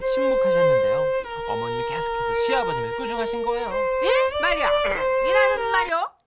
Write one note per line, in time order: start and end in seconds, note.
0.00 1.24 C5
1.24 3.70 A#4
3.70 4.31 C5
4.31 4.93 D5
4.97 5.56 C5
5.56 5.87 A#4